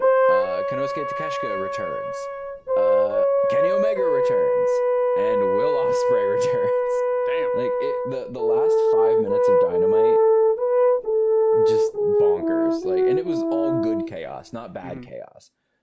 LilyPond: \new Staff \with { instrumentName = "horn" } { \time 4/4 \tempo 4 = 136 c''4 cis''2.~ | cis''2 c''4 cis''4~ | cis''4 b'2.~ | b'1~ |
b'2. a'4~ | a'4 b'4 a'2 | b'4 a'2 gis'4 | e'4 fis'4 e'2 | }